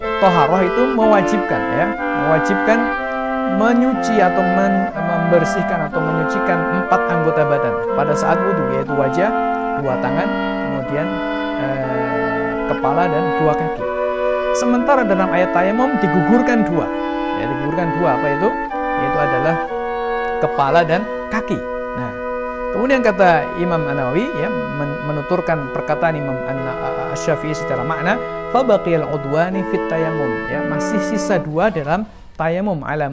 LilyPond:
<<
  \new Staff \with { instrumentName = "flute" } { \time 4/4 \tempo 4 = 61 e''4 f''2 e''4 | f''4 e''4 c''4 d''4 | c''4 f''4 e''2~ | e''4 fis''4 d''4 e''4 |
fis''4 gis''4 a''4 g''4 | fis''4 dis''2.~ | dis''2~ dis''8 e''4.~ | e''2 cis''4 d''4 | }
  \new Staff \with { instrumentName = "oboe" } { \time 4/4 c''8 b'8 a'4 g'2 | a'4 g'4 f'2 | e'4 f'4 ais'4 b'4 | a'8. b'16 cis''4 b'4. a'8~ |
a'4 b'4 a'4 d''4 | cis''4 b'2.~ | b'1~ | b'2 a'2 | }
  \new Staff \with { instrumentName = "clarinet" } { \time 4/4 a'8 g'8 f'8 e'8 d'4 c'4~ | c'4 ais4 c'4 ais4 | g4 c'4 cis'4 d'4 | cis'2 fis'4 e'4 |
d'4 e'2 d'8 e'8 | fis'1~ | fis'2. gis'4~ | gis'2 e'4 d'4 | }
  \new Staff \with { instrumentName = "bassoon" } { \time 4/4 a4 d'8 c'8 b4 c'4 | f4 g4 a4 ais4~ | ais4 a4 g4 gis4 | a4 ais4 b4 cis'4 |
d'2 cis'4 b4 | ais4 b2.~ | b2 b,4 e4~ | e2 a4 fis4 | }
>>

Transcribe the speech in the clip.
toharoh itu mewajibkan ya, mewajibkan menyuci atau men, membersihkan atau menyucikan empat anggota badan pada saat wudhu yaitu wajah, dua tangan, kemudian uh, kepala dan dua kaki. Sementara dalam ayat tayamum digugurkan dua, Ya, digugurkan dua apa itu? Yaitu adalah kepala dan kaki. Nah, kemudian kata Imam An-Nawawi ya menuturkan perkataan Imam Asy-Syafi'i secara makna, fa baqiyal udwani fit tayammum ya, masih sisa dua dalam tayamum ala